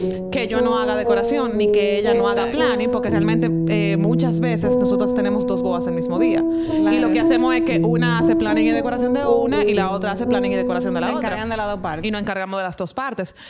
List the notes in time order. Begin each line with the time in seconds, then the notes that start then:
0.00 F#3
0.53 B3
1.04 A#3
1.53 G#3
2.04 A#3
2.56 B3
3.08 E3
4.62 B3
6.15 E4
6.68 D#4
7.20 E4
7.68 E3
8.19 E4
8.48 D#4
8.71 C#4
8.96 B3
9.25 A#3
9.51 G#3
9.74 F#3
10.24 B3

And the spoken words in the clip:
que yo no haga decoración ni que ella no haga planning, porque realmente eh, muchas veces nosotros tenemos dos bodas el mismo día. Claro. Y lo que hacemos es que una hace planning y decoración de una y la otra hace planning y decoración de la Se otra. encargan de las dos partes. Y nos encargamos de las dos partes.